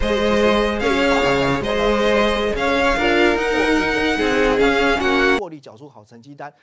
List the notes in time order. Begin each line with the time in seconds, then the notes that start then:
0.00 G#3 G#4 C5 D#5
0.79 C#4 C#5 F5
1.24 C#3
1.60 G#3 C5 D#5
2.55 C#4 C#5 F5
2.96 D4 F4 A#4
3.35 D#4 F#5
4.17 C4 G#4
4.58 C#4 F5
4.99 A#3 F#4 F#5